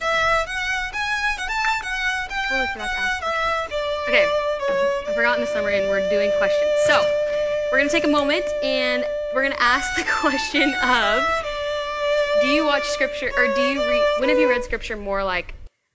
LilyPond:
\new Staff \with { instrumentName = "violin" } { \time 4/4 \tempo 4 = 131 e''4 fis''4 gis''4 fis''16 a''8. | fis''4 g''4 fis''4 e''4 | d''2 cis''4 d''4~ | d''1~ |
d''1~ | d''4 fis''4 a''4 fis''4 | e''4 d''2.~ | d''4 cis''4 d''4 b'4 | }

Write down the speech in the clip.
I totally forgot to ask questions. Okay I forgot in the summary, and we're doing questions. So we're going to take a moment and we're going to ask the question of do you watch scripture or do you read when have you read scripture more like